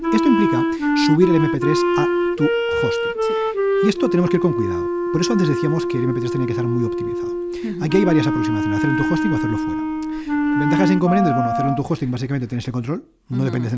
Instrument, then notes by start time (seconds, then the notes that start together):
clarinet
0.00 E4
0.78 D4
1.18 E4
1.58 F4
2.36 A#4
3.15 A4
3.53 G4
3.92 F4
7.87 D#4
10.25 D4
11.02 A#3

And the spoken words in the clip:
Esto implica subir el MP3 a tu hosting. Sí. Y esto tenemos que ir con cuidado. Por eso antes decíamos que el MP3 tenía que estar muy optimizado. Aquí hay varias aproximaciones, hacerlo en tu hosting o hacerlo fuera. Ventajas e inconvenientes, bueno, hacerlo en tu hosting básicamente tienes el control, no dependes de